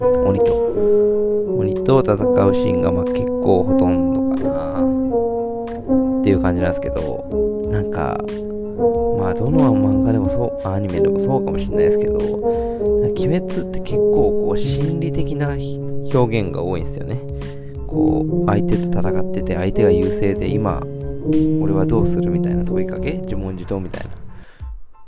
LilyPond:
\new Staff \with { instrumentName = "tuba" } { \time 4/4 \tempo 4 = 82 b8 ais8 gis4 fis4 b4~ | b4 c'4 cis'8 c'8 ais4 | c'4 cis'4 gis2 | ais4 c'4 cis'4 g4 |
gis4 ais8 gis8 fis4 gis4 | cis1~ | cis8 dis8 f4 fis4 gis4 | cis4 dis4 f4 fis4 | }